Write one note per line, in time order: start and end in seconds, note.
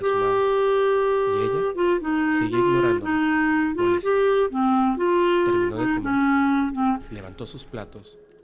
0.00 1.75 G4
1.75 2.00 F4
2.00 2.49 D#4
2.49 2.99 F4
3.02 3.74 D#4
3.74 3.99 F4
4.02 4.50 G4
4.50 4.96 C4
4.96 5.71 F4
5.73 5.98 D#4
6.01 6.72 C#4
6.72 6.97 C4